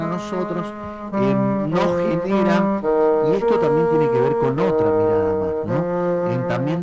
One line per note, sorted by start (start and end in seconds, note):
0.00 1.11 G#3
1.11 1.67 G3
1.70 2.27 F3
2.28 2.81 G3
2.81 3.38 D#3
3.39 4.52 A#3
4.55 5.66 D#3
5.66 6.79 F3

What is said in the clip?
a nosotros, eh, no generan Y esto también tiene que ver con otra mirada más, ¿no? En también